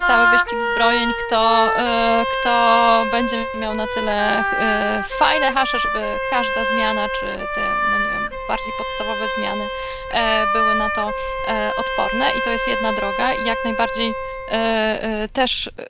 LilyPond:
\new Staff \with { instrumentName = "oboe" } { \time 4/4 \tempo 4 = 130 f'4 ais'2 a'4 | c''1 | b'4 g'2 c''4 | d''4 c''2. |
d''2 c''2~ | c''2 d''2 | c''1~ | c''1 | }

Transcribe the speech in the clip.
cały wyścig zbrojeń, kto, e, kto będzie miał na tyle fajne hasze, żeby każda zmiana, czy te, no nie wiem, bardziej podstawowe zmiany były na to odporne i to jest jedna droga i jak najbardziej też